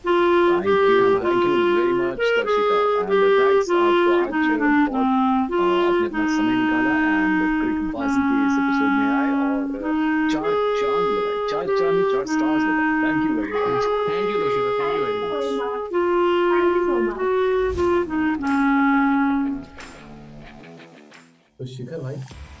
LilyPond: \new Staff \with { instrumentName = "clarinet" } { \time 4/4 \tempo 4 = 98 f'4 g'4 f'4. ais'8 | gis'4 g'4 f'4 dis'8 d'8 | c'4 f'4 dis'2~ | dis'4 cis'2. |
dis'4 gis'2 g'4 | dis'2 gis'2~ | gis'2 f'2 | fis'4 f'8 dis'8 cis'2 | }